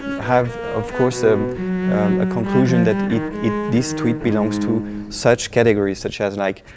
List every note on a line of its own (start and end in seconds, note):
0.00 0.22 C#4
0.23 0.45 B3
0.46 0.90 A#3
0.90 1.11 B3
1.11 1.55 B2
1.57 2.43 F#3
2.43 2.65 G3
2.67 2.88 F3
2.88 3.10 G3
3.13 3.31 D#3
3.31 3.75 G#3
3.76 4.21 D#3
4.23 5.12 G#2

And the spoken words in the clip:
have, of course, um, um, a conclusion that it, it this tweet belongs to such categories, such as like,